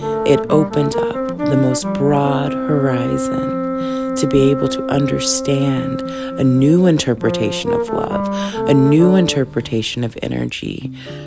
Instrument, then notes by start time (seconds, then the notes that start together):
bassoon
0.00 A3
0.48 G3
0.69 A3
0.91 A#3
1.12 C4
1.38 D4
1.81 G3
2.21 C4
7.20 F3
7.63 A#3
7.86 A3
8.07 G3
8.51 A3
8.96 D3